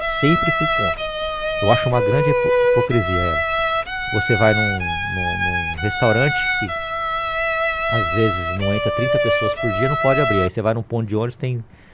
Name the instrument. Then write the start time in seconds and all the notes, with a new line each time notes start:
violin
0.00 E5
0.97 D#5
1.94 B4
2.90 E5
3.85 F#5
4.79 G#5
5.77 F#5
6.68 E5
8.60 D5
9.55 E5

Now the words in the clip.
Sempre fui contra. Eu acho uma grande hipo hipocrisia, Ellen. Você vai num, num, num, restaurante que às vezes não entra 30 pessoas por dia, não pode abrir. Aí você vai num ponto de ônibus, tem